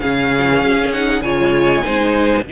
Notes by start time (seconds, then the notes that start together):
0.00 C#3 C#4 G#4 F5
0.61 C#4
0.92 D#4 F#5
1.21 C#3 F4 C#5 G#5
1.85 G#3 D#4 C5